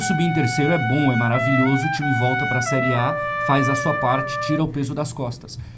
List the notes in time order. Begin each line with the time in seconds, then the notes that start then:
0.00 F#5
1.33 E5
1.65 F#5
1.82 G5
2.01 F#5
2.65 E5
2.98 D5